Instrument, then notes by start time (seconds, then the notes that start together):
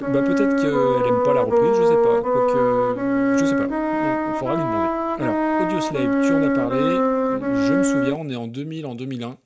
bassoon
0.00 C#4
0.71 B3
1.49 A#3
2.22 B3
2.95 C#4
3.69 D#4
4.44 E4
5.20 D#4
5.93 C#4
6.68 C4
7.39 C#4